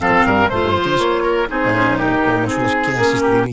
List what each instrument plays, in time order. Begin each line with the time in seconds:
0.00 bassoon F3, clarinet C4, oboe A4, flute F5
0.25 bassoon G3, oboe A#4
0.48 bassoon A3, clarinet F4, flute C5, oboe C5
0.73 bassoon F3
0.98 bassoon A#3, flute C#5
1.22 oboe A#4
1.47 bassoon C4, clarinet D#4, oboe G#4, flute C5
1.74 bassoon C#4
1.97 bassoon D#4, oboe G4, flute A#4
2.45 bassoon C4, flute G#4, oboe G#4
2.97 bassoon A#3, clarinet C#4, flute A#4
3.22 oboe G4